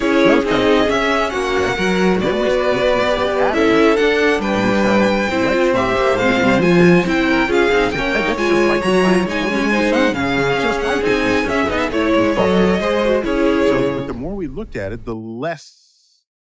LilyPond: <<
  \new Staff \with { instrumentName = "violin" } { \time 4/4 \tempo 4 = 136 cis''4 dis''4 e''4 fis''4~ | fis''4 d''2. | e''4 fis''4 g''2~ | g''4 e''4 f''4 gis''4 |
g''4 f''4 g''4 gis''4 | ais''4 gis''4. fis''8 f''4~ | f''8 fis''8 gis''4 e''8 dis''16 e''16 cis''4 | dis''2 cis''2 | }
  \new Staff \with { instrumentName = "violin" } { \time 4/4 gis'2. fis'4 | ais'4 b'2. | a'2 b'2 | c''1~ |
c''8 ais'8 gis'4 cis''2~ | cis''2 c''4 gis'4~ | gis'2. cis''4~ | cis''4 c''4 gis'2 | }
  \new Staff \with { instrumentName = "viola" } { \time 4/4 e'4 dis'4 cis'2 | fis'2. g'4 | e'4 d'2. | e'8 f'8 g'4 c'4 f'4 |
e'4 f'8 dis'8 cis'8 dis'8 f'4 | fis'8 f'8 dis'8 cis'8 dis'4 cis'4~ | cis'4 dis'4 cis'8 dis'8 e'4 | a'4 gis'8 fis'8 e'2 | }
  \new Staff \with { instrumentName = "cello" } { \time 4/4 cis'4 c'4 cis'4 ais4 | fis4 b2. | cis'4 d'4 g2 | c'4. ais8 gis8 g8 f4 |
c'4 cis'8 c'8 ais4 gis4 | fis4 gis2 cis4 | cis'4 c'4 cis'8 b8 a8 gis8 | fis4 gis4 cis'4 cis4 | }
>>